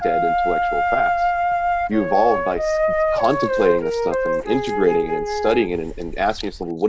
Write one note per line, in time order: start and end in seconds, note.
0.00 1.89 F5
1.91 2.54 C#5
2.55 3.18 D#5
3.18 3.49 C#5
3.49 3.80 C5
3.81 4.10 A#4
4.10 4.42 C5
4.44 5.71 G#4